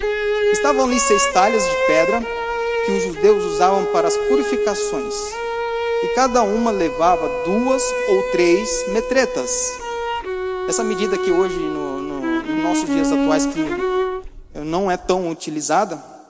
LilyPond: \new Staff \with { instrumentName = "violin" } { \time 4/4 \tempo 4 = 135 gis'2 cis''4 c''4~ | c''4 ais'2 gis'4~ | gis'1 | ais'2 b'2~ |
b'1~ | b'2 ais'4 fis'4~ | fis'2.~ fis'8 e'8 | dis'4 cis'4. dis'16 f'16 fis'4 | }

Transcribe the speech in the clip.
Estavam ali seis talhas de pedra que os judeus usavam para as purificações, e cada uma levava duas ou três metretas. Essa medida que hoje, no, no, nos nossos dias atuais, que não é tão utilizada,